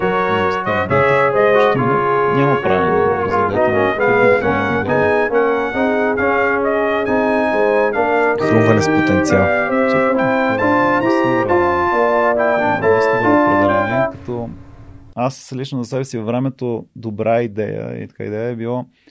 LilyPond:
<<
  \new Staff \with { instrumentName = "trumpet" } { \time 4/4 \tempo 4 = 136 cis''4. dis''8 e''4 dis''4 | cis''1 | dis''4 f''4 fis''4 gis''4 | fis''2 f''4 dis''4 |
gis''2 f''4 dis''4 | g''4 f''4 e''4 g''4 | a''4 ais''4 a''2 | g''4 a''2 g''4 | }
  \new Staff \with { instrumentName = "horn" } { \time 4/4 ais'4. c''8 cis''4 c''4 | gis'2 ais'4. gis'8 | fis'4 b'4 ais'4 gis'4 | ais'4 gis'2.~ |
gis'4 c''4 ais'2~ | ais'8 c''8 d''4 c''2~ | c''2. d''4~ | d''4 cis''4 d''4. e''8 | }
  \new Staff \with { instrumentName = "trombone" } { \time 4/4 fis'2 gis'4. fis'8 | f'2 fis'4. f'8 | dis'8 cis'8 b4 cis'4 dis'4 | cis'4 dis'4 cis'2 |
dis'2 d'4 g'4~ | g'2. e'4 | f'4 g'4 f'2 | e'8 d'8 e'4 f'4. e'8 | }
  \new Staff \with { instrumentName = "tuba" } { \time 4/4 fis2 cis4 gis4 | cis2 fis8 gis8 ais4 | b8 ais8 gis4 ais4 b4 | ais4 c'4 cis'2 |
c'4 gis4 ais4 dis4 | dis'4 b4 c'2 | d'4 e'4 f'4 ais4~ | ais4 a4 d'4 cis'4 | }
>>